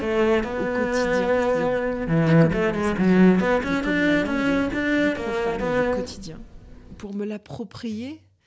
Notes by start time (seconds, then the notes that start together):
0.00 A3
0.43 B3
2.07 E3
2.53 A3
2.74 G#3
2.98 F#3
3.40 B3
3.63 C#4
3.84 D4
4.26 C#4
4.73 D4
5.16 A#3
5.59 B3